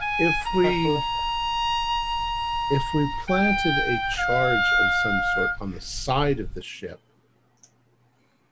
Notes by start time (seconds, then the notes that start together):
0.00 G#5
0.45 A#5
3.27 G5
4.16 F5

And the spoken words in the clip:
If we Careful. if we planted a charge of some sort on the side of the ship